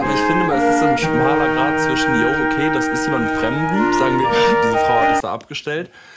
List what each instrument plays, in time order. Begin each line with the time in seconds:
0.00 double bass G#3, clarinet D#4, trumpet C5, flute G#5
0.48 double bass A#3, clarinet D4, trumpet A#4, flute F5
1.00 double bass D#3, clarinet D#4, flute G5
3.23 double bass D#4
3.50 flute G#5
3.71 double bass D4, clarinet F4, flute A#5
4.22 double bass A#3, clarinet A#4, trumpet D5
4.72 double bass D#4, trumpet D#5, flute G5
4.98 double bass D4